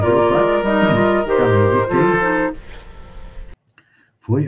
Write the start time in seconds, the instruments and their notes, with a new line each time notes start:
0.00 bassoon A#3, clarinet F4, oboe A#4, flute D5
0.32 bassoon G#3
0.62 bassoon G3, clarinet D#4, flute D#5
0.92 clarinet F4
1.24 bassoon D#3, clarinet G4, flute C5
1.87 bassoon F3, clarinet F4, oboe A4
2.21 clarinet D#4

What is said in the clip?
Geoparque Caminho dos Quênios foi